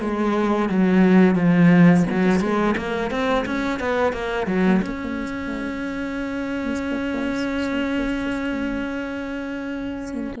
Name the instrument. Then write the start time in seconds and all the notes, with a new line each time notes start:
cello
0.00 G#3
0.69 F#3
1.35 F3
2.09 F#3
2.40 G#3
2.77 A#3
3.10 C4
3.45 C#4
3.79 B3
4.13 A#3
4.46 F#3
4.82 C#4